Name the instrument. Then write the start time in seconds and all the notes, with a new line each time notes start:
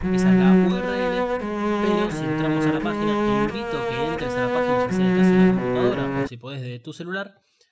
cello
0.02 F#3
0.70 B3
1.40 G#3
2.10 D#3
2.82 G#3
3.49 A#3
4.19 B3
4.89 F#3
5.57 B2
5.93 C#3